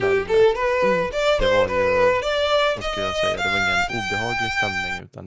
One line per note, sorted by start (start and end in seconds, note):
0.00 0.26 G4
0.28 0.55 A4
0.55 1.10 B4
1.12 1.39 D5
1.39 1.67 C5
1.67 2.22 B4
2.22 2.77 D5
2.81 3.36 D#5
3.37 3.88 F5
3.88 4.99 G5